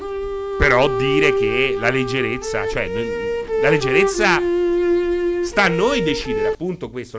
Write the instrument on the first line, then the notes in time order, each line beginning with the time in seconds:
viola
0.00 G4
2.42 A4
2.77 A#4
3.47 A4
3.80 G4
4.13 F4
5.52 A#4
6.24 A4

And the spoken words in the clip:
però dire che la leggerezza, cioè la leggerezza sta a noi decidere appunto questo.